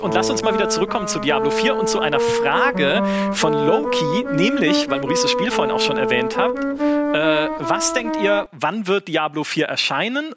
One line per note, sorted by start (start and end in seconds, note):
0.03 0.41 A2
0.41 0.84 A3
0.87 1.26 G#3
1.26 2.10 A3
2.10 2.50 A#3
2.50 2.72 B3
2.73 2.93 F#3
2.93 3.36 G3
3.39 3.81 A3
3.82 4.23 B3
4.23 4.65 C#4
4.65 4.86 D4
4.86 5.04 C#4
5.04 5.47 B3
5.49 6.32 A3
6.32 6.53 B3
6.53 6.74 C#4
6.78 7.19 D4
7.19 7.60 D#4
7.60 8.03 E4
8.03 8.45 D#4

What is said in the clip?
Und lass uns mal wieder zurückkommen zu Diablo 4 und zu einer Frage von Loki, nämlich, weil Maurice das Spiel vorhin auch schon erwähnt hat, äh, was denkt ihr, wann wird Diablo 4 erscheinen?